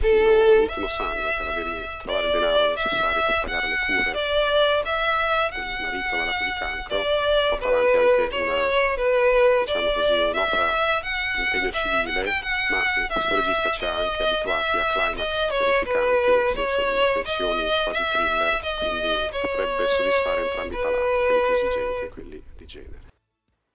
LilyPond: \new Staff \with { instrumentName = "violin" } { \time 4/4 \tempo 4 = 87 a'4 e''2 d''4 | e''4 fis''4 d''4 e''4 | fis''2 d''4 b'4 | cis''4 b'4 d''4 e''4 |
fis''4 e''8 fis''16 g''16 fis''4 e''4 | dis''4 e''4 dis''8 cis''8 b'4 | cis''4 dis''4 e''4 dis''4 | cis''2 b'2 | }